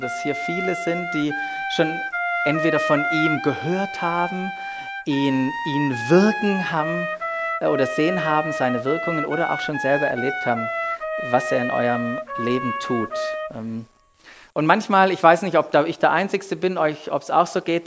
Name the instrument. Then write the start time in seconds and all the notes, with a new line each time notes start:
trumpet
0.00 F5
1.28 G5
2.12 F5
2.54 D#5
2.96 F5
3.36 G5
5.10 A#5
5.91 G#5
6.76 D#5
7.20 E5
7.64 D#5
8.85 E5
9.29 F#5
9.72 G#5
10.15 F#5
10.55 E5
11.00 D#5
12.27 C#5
13.10 D#5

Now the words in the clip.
dass hier viele sind, die schon entweder von ihm gehört haben, ihn, ihn wirken haben äh, oder sehen haben, seine Wirkungen oder auch schon selber erlebt haben, was er in eurem Leben tut. Ähm, und manchmal, ich weiß nicht, ob ich der Einzige bin, ob es auch so geht,